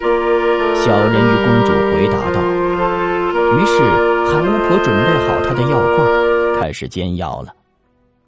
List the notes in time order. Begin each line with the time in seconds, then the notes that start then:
0.00 A#3 F4 A#4 D5
0.58 A3
1.11 G3 G4 A#4
2.21 F3 F4 C5
2.78 A4
3.31 A#3 A#4 D5
4.43 A3 C5 D#5
5.53 A#3 A#4 D5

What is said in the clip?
小人鱼公主回答道。于是海巫婆准备好她的药罐，开始煎药了。